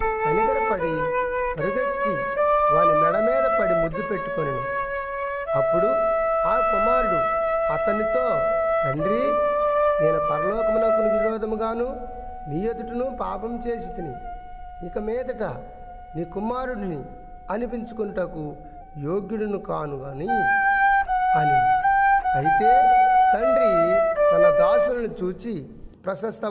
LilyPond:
\new Staff \with { instrumentName = "flute" } { \time 4/4 \tempo 4 = 77 a'4 b'4 cis''4 d''4 | e''4 cis''2 e''4~ | e''2.~ e''8 d''8~ | d''4. e''4 fis''4.~ |
fis''1~ | fis''1~ | fis''2 g''4 fis''4 | g''8 fis''16 g''16 fis''4 e''4 d''4 | }